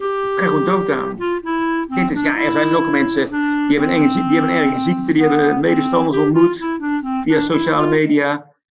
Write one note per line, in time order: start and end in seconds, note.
0.00 1.16 G4
1.17 1.41 F4
1.42 1.88 E4
1.88 2.11 C4
2.12 2.34 D4
2.34 3.28 E4
3.28 3.75 D4
3.75 5.15 C4
5.15 5.62 B3
5.63 6.09 C4
6.09 6.32 G4
6.32 6.55 F4
6.58 6.79 E4
6.79 7.01 D4
7.01 7.25 C4
7.26 7.49 D4
7.50 7.73 E4
7.75 7.98 F4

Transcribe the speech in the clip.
Ik ga gewoon dood aan. Dit is, ja, er zijn ook mensen die hebben, een, die hebben erge ziekte, die hebben medestanders ontmoet via sociale media.